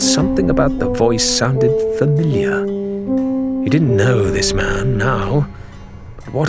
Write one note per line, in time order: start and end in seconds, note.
0.00 0.77 C4
0.78 1.54 B3
1.54 2.31 A3
2.31 3.06 G3
3.06 3.83 C4
3.86 5.40 G3